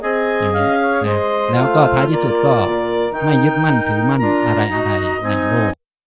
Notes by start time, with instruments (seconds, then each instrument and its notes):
0.00 bassoon C4, clarinet G#4 G#5, saxophone D#5
0.52 bassoon C#4, clarinet F5
0.79 saxophone C#5
1.04 bassoon G#3, saxophone C5, clarinet D#5
1.54 bassoon A3, clarinet F4 F5
2.10 bassoon A#3, saxophone A#4, clarinet D5
2.65 bassoon A#2
3.10 bassoon D#3, clarinet D#4 G5
3.65 bassoon D#4
4.17 bassoon D4, clarinet F4 A#5
4.69 bassoon D#4, clarinet F#4, saxophone D#5
5.21 bassoon C4, clarinet D#4 G#5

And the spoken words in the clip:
อย่างนี้นะแล้วก็ท้ายที่สุดก็ไม่ยึดมั่นถือมั่นอะไรอะไรในโลก